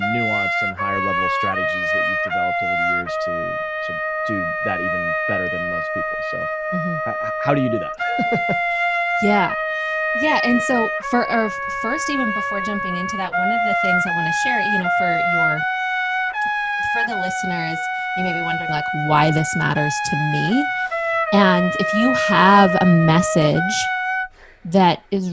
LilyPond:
\new Staff \with { instrumentName = "trumpet" } { \time 4/4 \tempo 4 = 79 f''4 cis''4 dis''4 f''4 | dis''1~ | dis''2~ dis''8 f''4.~ | f''8 dis''2 cis''4.~ |
cis''4. f''4 gis''4 f''8~ | f''8 fis''4 gis''4 fis''4.~ | fis''2 gis''4 fis''8 e''8 | dis''2. fis''4 | }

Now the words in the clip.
nuance and higher level strategies that you've developed over the years to to do that even better than most people so mm-hmm. h- how do you do that yeah yeah, and so for our first, even before jumping into that, one of the things I want to share, you know, for your for the listeners, you may be wondering like why this matters to me. And if you have a message that is